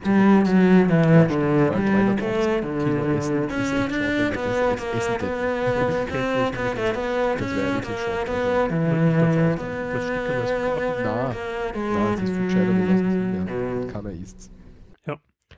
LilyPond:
\new Staff \with { instrumentName = "cello" } { \time 4/4 \tempo 4 = 138 g4 fis4 e4 d4 | g4 a4 d2 | cis'4 d'4 b4 ais4 | b2 c'4 b8 a8 |
b4 cis'4 ais4 b4 | e2 b2~ | b2 ais4 gis4 | fis2. b,4 | }